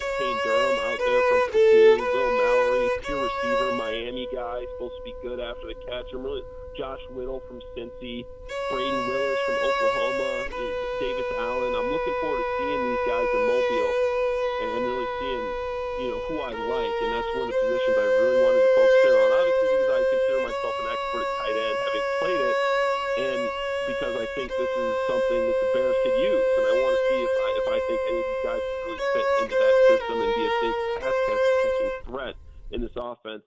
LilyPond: \new Staff \with { instrumentName = "violin" } { \time 4/4 \tempo 4 = 60 cis''4 b'8 a'8 b'4 cis''4 | b'1~ | b'8 cis''2 b'4.~ | b'1~ |
b'8 ais'4 c''2~ c''8~ | c''8 cis''2.~ cis''8~ | cis''8 c''2.~ c''8~ | c''4 cis''8 c''8 ais'4 c''4 | }